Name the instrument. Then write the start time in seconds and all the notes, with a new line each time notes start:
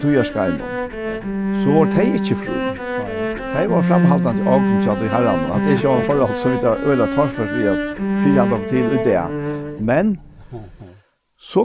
cello
0.00 D4
0.31 C#4
0.59 B3
0.90 A3
1.23 G3
2.45 C4
2.77 B3
3.06 A3
3.38 C4
3.67 F3
4.31 G3
4.91 C4
5.52 G3
5.79 A3
6.13 B3
6.73 C#4
7.34 D4
7.97 G3
8.55 A3
9.17 D3